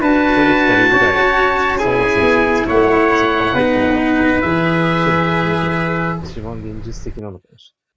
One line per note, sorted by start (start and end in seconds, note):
0.00 0.88 D4
0.00 1.78 F#4
0.00 0.89 B4
0.00 1.78 A5
0.91 2.21 C#4
0.91 1.79 C#5
1.78 3.55 E4
1.78 2.67 G#4
1.78 2.66 G#5
2.21 2.65 B3
2.67 3.54 A3
2.67 3.54 C#5
2.67 4.41 F#5
3.54 4.42 B3
3.54 4.42 D#4
3.54 6.19 B4
4.41 6.19 E3
4.41 6.19 G#4
4.41 6.18 E5